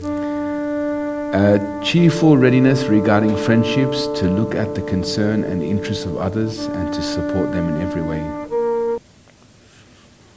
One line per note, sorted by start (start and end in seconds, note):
0.00 1.94 D4
1.94 6.54 D3
6.55 8.48 D4
8.49 8.98 A#3